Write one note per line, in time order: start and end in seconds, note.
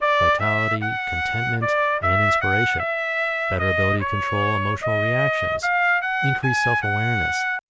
0.00 0.39 D5
0.39 0.79 E5
0.81 1.60 F#5
1.60 2.00 D5
2.02 2.41 E5
2.41 2.79 F#5
2.79 3.58 E5
3.58 3.98 D#5
4.00 4.80 C#5
4.81 5.61 D#5
5.62 6.01 F5
6.01 6.41 F#5
6.42 6.82 G#5
6.82 7.59 F#5